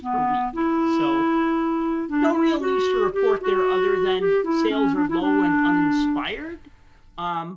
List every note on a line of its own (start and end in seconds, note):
0.00 0.52 B3
0.53 2.08 E4
2.08 2.32 D4
2.32 2.58 E4
2.59 3.11 F#4
3.12 3.38 G4
3.40 4.18 F#4
4.18 4.43 G4
4.43 4.69 E4
4.69 4.94 C#4
4.94 5.07 D4
5.08 5.20 E4
5.20 6.25 D4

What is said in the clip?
per week. So no real news to report there other than sales are low and uninspired. Um,